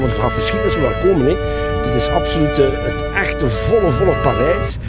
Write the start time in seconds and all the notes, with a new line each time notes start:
0.00 A3 A4 C#5 E5
1.15 D4 D5 F#5
3.50 A3 C#5 E5
4.12 G4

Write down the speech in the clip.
Want je gaat verschieten als we daar komen. Hè. Dit is absoluut eh, het echte volle, volle Parijs.